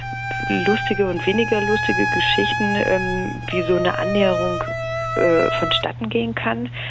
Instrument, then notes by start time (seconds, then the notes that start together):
violin
0.00 G5
1.16 G#5
3.50 D#5
4.66 E5